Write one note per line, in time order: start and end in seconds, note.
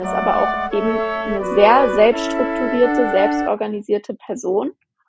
0.00 0.35 F#3
0.00 0.69 A3
0.00 0.70 D5
0.00 0.71 F#5
0.35 0.69 G#3
0.69 1.37 A3
0.69 1.38 A4
0.69 1.39 C#5
0.69 1.38 E5
1.37 2.07 B3
1.37 2.08 F#4
1.37 2.11 B4
1.37 2.08 D5
2.09 2.78 C#4
2.09 2.78 E4
2.09 3.48 A4
2.09 2.80 E5
2.78 3.48 D4
2.78 3.48 F#5